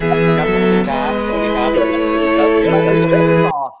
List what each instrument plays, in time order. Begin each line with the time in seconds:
0.00 cello E3, viola B3, violin G#4 E5
0.41 cello F#3, violin A4
0.85 cello G#3, violin B4 D#5
1.33 viola E4
1.76 cello A3, violin C#5
2.19 violin A4
2.63 cello E3, violin B4
3.10 violin G#4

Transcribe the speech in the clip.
นะครับขอบพระคุณครับ สวัสดีครับครับเดี๋ยวเราคุยกับคุณอุ้มต่อ